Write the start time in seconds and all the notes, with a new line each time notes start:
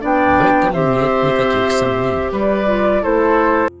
0.00 B3 D4 D5 G5
0.72 C4 G4 C5 E5
2.32 G3 B4 D5
2.66 F4
3.01 A3 E4 A4 C5